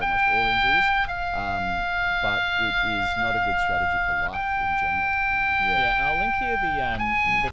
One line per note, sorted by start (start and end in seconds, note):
0.00 1.07 G5
1.07 4.29 F5
4.32 6.98 G5
6.98 7.50 G#5